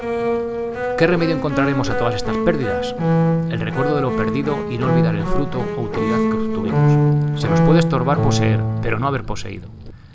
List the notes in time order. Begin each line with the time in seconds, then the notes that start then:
0.00 A#3
0.74 B3
1.18 C4
1.49 C#4
1.89 B3
2.25 A3
2.61 B3
2.98 E3
3.74 B3
4.07 A3
4.45 G#3
4.85 E3
5.23 F#3
5.57 G#3
5.96 A3
6.71 D3
7.46 E3
8.15 A2